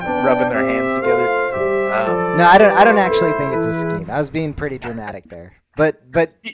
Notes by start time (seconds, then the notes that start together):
0.00 B3 D4 D5 G5
0.53 C4 G4 C5 E5
1.01 A3 F4 F5
1.52 G3 G4 E5
2.04 F3 A4 D5
2.50 G3 G4 B4
2.78 F4
3.02 A3 E4 C5
3.30 A4
3.51 E3 B4
3.76 G#4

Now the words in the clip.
rubbing their hands together um, No, I don't. I don't actually think it's a scheme. I was being pretty dramatic there, but but